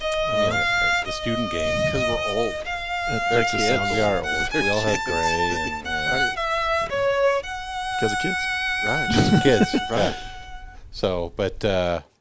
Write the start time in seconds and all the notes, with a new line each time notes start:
0.00 D#5
0.50 F5
1.05 D#5
2.65 F5
4.23 F#5
4.51 G#5
4.75 A5
5.85 F#5
6.36 E5
6.89 C#5
7.43 F#5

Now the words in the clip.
I'm young at heart. The student game. Because we're old. That They're makes it kids. sound We are old. They're we all have gray and yeah. Right. because of kids. Right. kids. Right. Yeah. So, but uh,